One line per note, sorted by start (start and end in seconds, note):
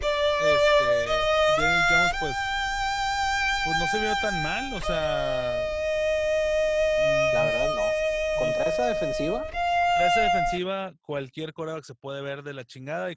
0.01 1.06 D5
1.06 1.59 D#5
1.59 2.12 F5
2.12 4.80 G5
4.82 9.51 D#5
9.53 10.59 F5